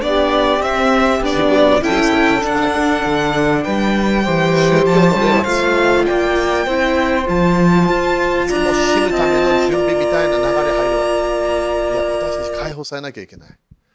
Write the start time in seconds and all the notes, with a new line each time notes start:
0.00 B3 D4 G4 D5
0.59 C4 E5
1.20 B3 D4 D5
1.81 C#4 E4 A4 G5
2.40 D4 F#5
3.05 D3
3.62 G3 B4 G5
4.23 E3 G4 C5
4.86 F3 A5
5.13 G3 F4
5.29 E4
5.44 A3 F4 F5
6.05 A#3 D5 G5
6.65 C4 E4 C5
7.25 F3 F4 A5
7.88 F4
8.48 D4 D5 A#5
9.09 C4 D#5 A5
9.70 A#3 D5 A#5